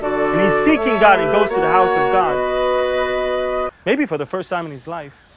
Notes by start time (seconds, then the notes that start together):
0.00 D3 F#4 A4 D5
0.74 A3 A4 C#5 E5
1.12 G4 B4
1.48 A#3 F#4 C#5 F#5
2.22 B3 B4 D#5